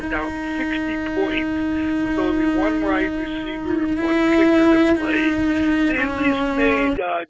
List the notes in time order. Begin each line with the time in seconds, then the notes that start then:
0.00 D#4
3.96 E4
4.95 D#4
5.96 C#4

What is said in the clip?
down 60 points with only one wide receiver and one kicker to play. They at least made uh,